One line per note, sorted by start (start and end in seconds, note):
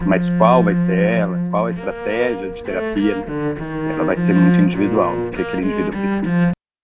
0.00 1.76 F3
1.76 2.65 A#3
2.68 2.98 A3
2.98 3.27 A#3
3.27 3.57 D3
3.58 4.16 D#3
4.16 4.73 F3
4.73 5.32 A#2
5.35 5.62 A#3
5.62 5.92 G#3
5.94 6.24 G3
6.25 6.53 F3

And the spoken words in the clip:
Mas qual vai ser ela? Qual a estratégia de terapia? Né? Ela vai ser muito individual do que aquele indivíduo precisa.